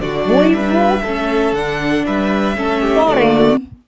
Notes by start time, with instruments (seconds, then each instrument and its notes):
0.00 cello D3, viola D4, violin F#4 D5
0.24 cello F#3
0.50 cello G3, violin B4 E5
1.02 cello A3, viola C#4, violin A4
1.52 cello D3, viola D4, violin F#5
2.06 cello G3, violin B4 E5
2.56 cello A3, viola C#4, violin A4
2.81 violin G4
3.06 cello D3, viola A3, violin F#4 D5